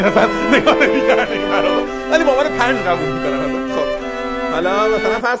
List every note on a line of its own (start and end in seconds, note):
0.00 0.64 G#3
0.00 1.26 E4
0.00 0.61 B4
0.00 0.63 E5
0.62 1.26 A3
0.62 1.24 A4
0.62 1.24 C5
1.24 1.87 B3
1.24 1.87 D4
1.24 4.63 G4
1.24 1.85 D5
1.86 2.48 C4
1.86 5.21 C4
1.86 3.68 E5
2.48 3.07 C3
3.07 3.98 C4
3.68 3.98 D5
3.98 4.59 B3
3.98 4.62 E5
4.62 5.21 A3
4.62 5.21 A4
4.62 5.21 F#5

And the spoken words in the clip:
اصلا نگاه نمی‌کردی این برا ولی عنوان پنج قبول می‌کنم ازت. خب. حالا مثلا فرض